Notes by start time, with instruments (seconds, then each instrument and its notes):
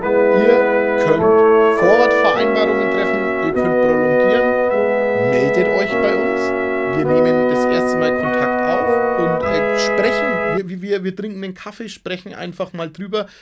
0.00 tuba G#3, trombone B3, horn E4, trumpet B4
1.17 trombone A3, tuba A3, trumpet C#5
1.77 trombone B3, trumpet D5
2.33 tuba A#3, trombone C#4, horn F#4, trumpet E5
3.53 trombone B3, tuba B3, trumpet D#5
4.70 tuba G#3, horn G#4, trumpet E5
5.87 tuba A#3, trombone C#4, horn F#4
7.02 trombone B3, tuba B3, trumpet D#5
8.23 trombone F#4, horn B4
8.83 tuba A#3
9.41 tuba G#3, trombone G#4, trumpet E5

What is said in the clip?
ihr könnt Vorwartvereinbarungen treffen, ihr könnt prolongieren. Meldet euch bei uns wir nehmen das erste Mal Kontakt auf und äh, sprechen. Wir, wir, wir trinken einen Kaffee, sprechen einfach mal drüber.